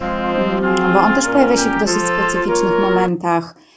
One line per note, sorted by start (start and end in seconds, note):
0.00 1.23 F3
0.00 0.61 G#3
0.00 0.61 C4
0.00 0.61 F4
0.61 1.23 C4
0.61 1.54 F4
0.61 1.22 G#4
1.22 1.83 A#2
1.22 1.84 C#4
1.22 1.84 A#4
1.56 1.85 G4
1.83 2.45 F3
1.83 3.08 F4
1.83 2.47 A4
1.83 2.48 C5
2.46 3.08 A#3
2.46 3.08 A#4
2.46 3.08 C#5